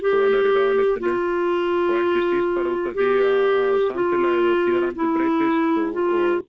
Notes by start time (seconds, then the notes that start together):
0.00 G4
0.99 F4
2.94 G4
3.93 F4
4.95 E4
5.92 F4